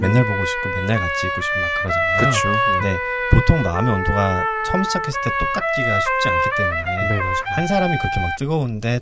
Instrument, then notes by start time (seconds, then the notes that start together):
trumpet
0.01 B4
0.93 C#5
1.40 D5
1.88 E5
2.33 C#5
2.79 B4
3.73 A4
5.12 C#5
5.60 E5
6.06 C5
6.51 D5
6.71 E5
6.85 F5
6.97 E5
7.19 C5
7.45 G5